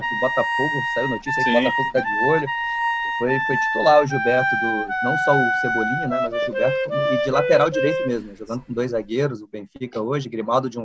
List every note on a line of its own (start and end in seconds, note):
0.00 1.22 A#5
1.25 1.62 A5
1.62 1.92 A#5
1.94 2.04 G5
2.04 2.44 A5
2.45 3.26 A#5
3.26 4.07 A5
4.09 4.87 G5
4.87 6.08 F#5
6.08 6.29 E5
6.31 6.51 D5
6.52 6.89 C5
6.89 7.29 D5
7.31 7.71 B4
7.72 8.12 C5